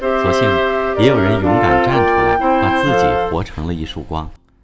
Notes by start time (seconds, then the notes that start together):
0.00 C4 G4 C5 E5
0.95 C#4 A#4 D5
1.15 E5
1.40 D4 F4 A4 F5
1.66 C4
1.89 A#3 D5 G5
2.37 C4 E4 C5
2.85 F3 A4 F5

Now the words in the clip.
所幸，也有人勇敢站出来，把自己活成了一束光。